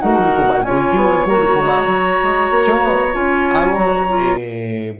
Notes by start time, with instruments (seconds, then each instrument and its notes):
0.00 bassoon D#4, clarinet F#4, oboe A#4, flute F#5
0.62 bassoon C#4, clarinet F4, oboe C#5, flute G#5
0.95 bassoon B3
1.27 bassoon A#3, clarinet F#4, flute A#5
1.58 bassoon G#3
1.86 bassoon F#3
2.22 bassoon G#3
2.50 bassoon A#3
2.83 bassoon B3
3.12 bassoon C#4, clarinet F4, flute G#5
3.74 bassoon F#3, clarinet F#4, flute A#5
4.08 clarinet F4